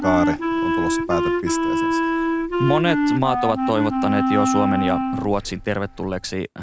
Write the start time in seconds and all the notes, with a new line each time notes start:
0.00 D4
0.38 E4
1.07 F4
1.43 E4
2.49 F4
2.83 D4
3.20 B3
3.54 C4
3.73 D4
3.89 C4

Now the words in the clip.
kaari on tulossa päätepisteeseensä. Monet maat ovat toivottaneet jo Suomen ja Ruotsin tervetulleeksi